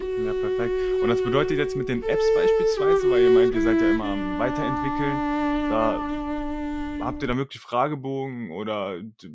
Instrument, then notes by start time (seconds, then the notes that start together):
viola
0.00 F#4
2.02 A4
2.77 G4
3.00 F#4
3.54 E4
4.02 D4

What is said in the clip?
Ja, perfekt. Und das bedeutet jetzt mit den Apps beispielsweise, weil ihr meint, ihr seid ja immer am Weiterentwickeln, da habt ihr da wirklich Fragebogen oder